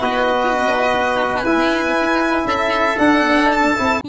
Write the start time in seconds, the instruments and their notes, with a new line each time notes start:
0.00 tuba B3, trombone F#4, trumpet B4, violin D#5
1.43 tuba E4, trombone E4, violin G#5
2.44 tuba C#4, trumpet A4, violin E5
2.97 trombone D4, tuba D4, violin F#5
3.51 violin A5
3.75 tuba C4, trombone E4